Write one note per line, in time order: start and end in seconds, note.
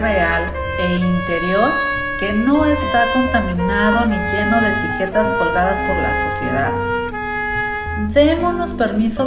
0.00 0.51 G#4
0.53 1.00 C5
1.00 2.52 C#5
2.53 3.54 C5
3.57 4.08 A#4
4.09 5.11 G#4
5.13 5.62 A#4
5.62 6.63 G#4
6.63 7.12 A#4
7.12 8.13 G#4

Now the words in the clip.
real e interior que no está contaminado ni lleno de etiquetas colgadas por la sociedad. Démonos permiso